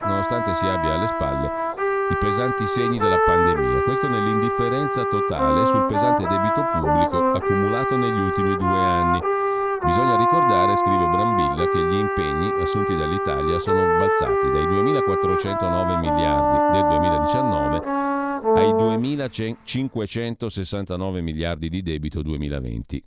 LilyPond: \new Staff \with { instrumentName = "trombone" } { \time 4/4 \tempo 4 = 101 e'2. g'4~ | g'4 a'4 g'2~ | g'4 c'4 d'8 e'4 d'8 | c'8 g'2 f'4 g'8~ |
g'8 f'2. g'8~ | g'2. a'4 | g'2 e'4 d'4~ | d'2 cis'4 a4 | }